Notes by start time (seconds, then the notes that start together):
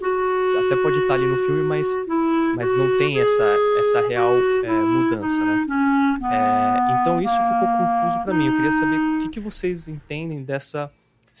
0.00 F#4
2.06 E4
2.58 F#4
3.11 G#4
4.12 F#4
4.64 E4
5.18 D#4
5.66 C#4
6.19 B3
7.22 A#3
8.27 D#4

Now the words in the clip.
Até pode estar ali no filme, mas, mas não tem essa, essa real é, mudança, né? É, então isso ficou confuso para mim. Eu queria saber o que, que vocês entendem dessa.